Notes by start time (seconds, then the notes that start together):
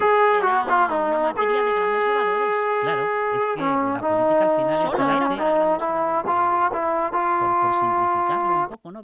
0.00 G#4
0.42 F#4
0.69 F4
0.89 D#4
1.36 G#4
3.58 C#4
4.01 D#4
4.97 C#4
5.38 D#4
5.80 E4
6.26 F4
6.72 E4
7.12 F4